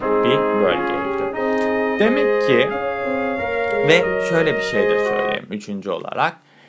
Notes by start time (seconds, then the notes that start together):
0.00 G#3 C4 D#4 G#4
0.67 C#4 F4
1.03 G4
1.32 C4 D#4 G#4 D#5
2.02 G#3 G#4 C5
2.69 C#4 C#5 F5
3.04 C4
3.38 A#3 A#4
3.70 G#3
4.02 F#3 D#5
4.71 G#3 G#4 C5
5.04 F#4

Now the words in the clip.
bir bölgeydi. Demek ki ve şöyle bir şey de söyleyeyim üçüncü olarak.